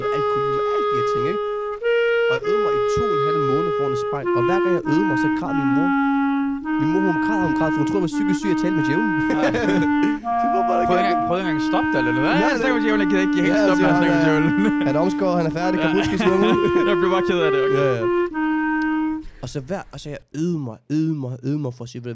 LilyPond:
\new Staff \with { instrumentName = "clarinet" } { \time 4/4 \tempo 4 = 100 gis'2. ais'4 | gis'2. f'4 | dis'4 cis'2 dis'4~ | dis'4. d'8 dis'2 |
d'4 ais2 dis'4~ | dis'4 d'2.~ | d'2 dis'4 f'4~ | f'4 g'4 f'8 dis'4. | }